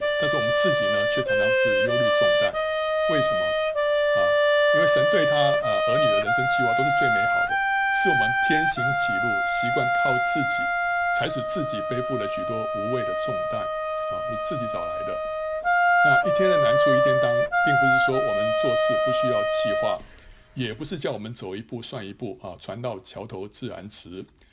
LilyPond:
\new Staff \with { instrumentName = "clarinet" } { \time 4/4 \tempo 4 = 96 d''2 c''4 d''4 | dis''2 d''2~ | d''4 dis''4 f''2 | g''2 f''2~ |
f''2 dis''2~ | dis''1~ | dis''4 f''4 d''2 | f''4 dis''2. | }